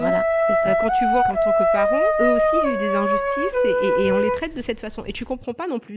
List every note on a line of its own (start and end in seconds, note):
0.00 0.88 E5
0.88 1.32 F#5
1.34 1.76 E5
1.76 2.64 D#5
2.64 3.52 C#5
3.52 4.40 B4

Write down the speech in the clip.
Voilà, c'est ça. Euh, quand tu vois qu'en tant que parents, eux aussi vivent des injustices et, et, et on les traite de cette façon. Et tu comprends pas non plus.